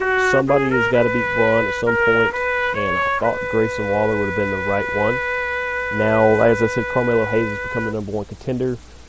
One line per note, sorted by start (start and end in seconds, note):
0.00 0.44 F#4
0.48 0.70 G#4
0.70 0.93 A#4
0.93 1.85 B4
1.85 2.32 A#4
2.32 2.74 B4
2.74 3.20 C#5
3.23 7.96 B4